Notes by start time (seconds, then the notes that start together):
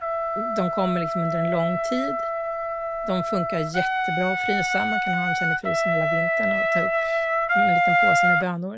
0.00 E5
3.74 F#5
5.64 E5
7.49 F5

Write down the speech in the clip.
de kommer liksom under en lång tid. De funkar jättebra att frysa. Man kan ha dem sen i frysen hela vintern och ta upp en liten påse med bönor